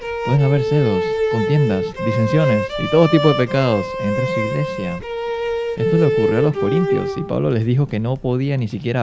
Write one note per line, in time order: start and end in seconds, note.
0.00 0.38 A#4
0.38 1.92 A4
1.95 2.69 C5
2.69 3.46 D5
3.46 5.00 C5
5.02 5.77 A#4
5.77 6.53 A4
6.53 7.30 G4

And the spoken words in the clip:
pueden haber celos, contiendas, disensiones y todo tipo de pecados entre su iglesia. Esto le ocurrió a los corintios y Pablo les dijo que no podía ni siquiera